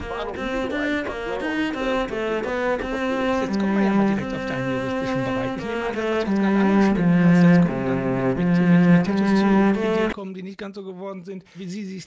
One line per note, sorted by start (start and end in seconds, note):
0.00 0.34 A#3
0.36 0.70 C4
0.70 1.05 D4
1.07 1.40 A#3
1.40 1.74 D#4
1.74 2.09 C4
2.09 2.44 A3
2.44 2.78 B3
2.82 3.48 C4
3.48 4.18 G3
4.19 5.58 C4
5.58 5.93 A#3
5.94 6.26 A3
6.26 6.95 G3
6.97 7.66 F3
7.68 8.36 C3
8.36 9.05 F3
9.06 9.75 G3
9.75 10.09 A3